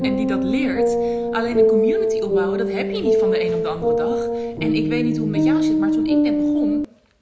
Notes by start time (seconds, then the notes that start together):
0.00 C4
0.75 A#3
1.53 A3
2.29 G3
3.02 A3
3.81 A#3
4.57 D#3
5.33 D#4
6.08 D4